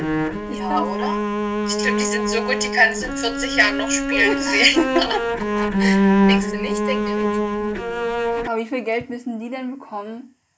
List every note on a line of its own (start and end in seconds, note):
0.00 0.31 D#3
0.31 3.01 G#3
3.07 4.73 C#4
4.73 5.04 C4
5.04 5.37 A#3
5.38 5.72 G#3
5.73 6.40 G3
6.40 7.75 G#3
7.77 8.44 A#3